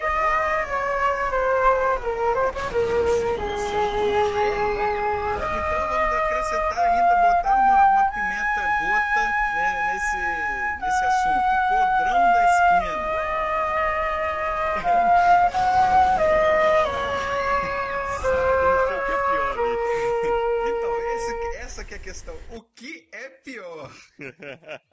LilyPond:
\new Staff \with { instrumentName = "flute" } { \time 4/4 \tempo 4 = 89 dis''4 cis''4 c''4 ais'8 c''16 cis''16 | ais'4 gis'2. | dis''2 f''4 g''4 | gis''1 |
fis''2 f''4 dis''4~ | dis''2 f''4 fis''4 | dis''4 cis''2 c''4 | cis''4 ais'2. | }